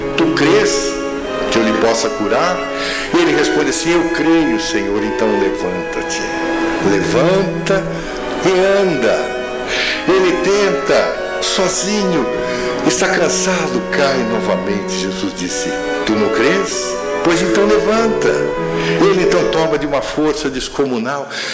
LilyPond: <<
  \new Staff \with { instrumentName = "violin" } { \time 4/4 \tempo 4 = 97 cis''2 dis''4 e''4~ | e''4 fis''4 gis''2 | a''4 gis''2.~ | gis''4 fis''2. |
gis''4 e''4 fis''8 e''8 dis''4~ | dis''4 cis''2.~ | cis''4 fis''4 e''4 d''4 | cis''4 b'2 cis''4 | }
  \new Staff \with { instrumentName = "violin" } { \time 4/4 gis'2 dis''4 cis''4~ | cis''4 b'2.~ | b'1~ | b'8 cis''8 dis''2.~ |
dis''4 cis''2 b'4~ | b'4 ais'2.~ | ais'4 b'4 cis''4 fis'8 gis'8 | a'2 gis'4 a'4 | }
  \new Staff \with { instrumentName = "viola" } { \time 4/4 e'2 gis'2~ | gis'4 fis'4 e'2 | fis'4 e'2.~ | e'4 fis'2. |
dis'4 gis'4 fis'2~ | fis'1~ | fis'4. gis'8 a'4 b'4 | e'4 fis'4 e'2 | }
  \new Staff \with { instrumentName = "cello" } { \time 4/4 cis4 cis'4 c'4 cis'4~ | cis'4 dis'4 e'2 | dis'4 e'2 e4~ | e4 b2. |
c'4 cis'8 b8 ais4 b4 | b,4 fis2.~ | fis4 d'4 cis'4 b4 | a4 d4 e4 a4 | }
>>